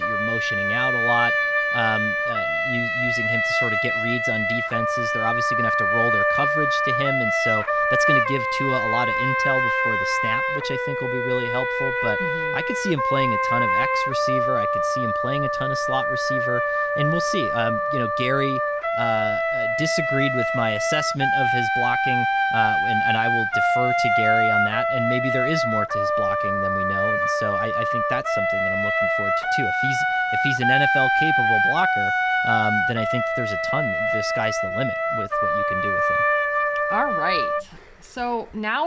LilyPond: \new Staff \with { instrumentName = "trumpet" } { \time 4/4 \tempo 4 = 51 d''2 e''2 | d''2 e''8 d''8 c''4~ | c''4 b'2 c''4 | d''1 |
e''2 g''2 | f''4 e''4 d''2 | e''4 fis''4 g''4 fis''4 | e''2 d''2 | }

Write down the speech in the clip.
you're motioning out a lot, um, uh, using him to sort of get reads on defenses. They're obviously going to have to roll their coverage to him, and so that's going to give Tua a lot of intel before the snap, which I think will be really helpful. But mm-hmm. I could see him playing a ton of X receiver. I could see him playing a ton of slot receiver, and we'll see. Um, you know, Gary uh, uh, disagreed with my assessment of his blocking, uh, and, and, I will defer to Gary on that. And maybe there is more to his blocking than we know, and so I, I think that's something that I'm looking forward to too. If he's if he's an NFL capable blocker, um, then I think there's a ton. The sky's the limit with what you can do with him. All right. So now